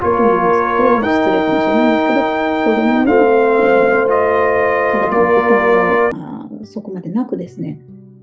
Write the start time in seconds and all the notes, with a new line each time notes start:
0.00 A#3 F4 A#4 C#5
1.01 D#4 G5
3.06 A3 C4 C5 F5
4.07 F4 D#5
5.10 A#3 A#4 D5